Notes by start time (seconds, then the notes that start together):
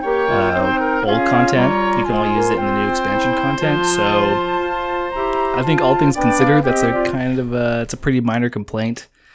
0.00 A#3 G4 C#5 G5
0.28 F4
0.53 C4 D#4 C5
0.80 A#4
1.03 C#4 F4 G#4 F5
1.54 G3 C#5 A#5
2.04 G#3 C5 G#5
2.34 A#3
2.56 C4 G5
3.08 E4
3.58 F3 F4 A5
4.59 F4
5.10 E4 G4 A#5
5.62 F4 A5
6.13 B3 D4 D5 G5
6.38 F5
6.62 C4 G4 D#5
6.90 F4 D5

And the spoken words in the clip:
uh, old content. You can only use it in the new expansion content. So I think all things considered, that's a kind of a, it's a pretty minor complaint.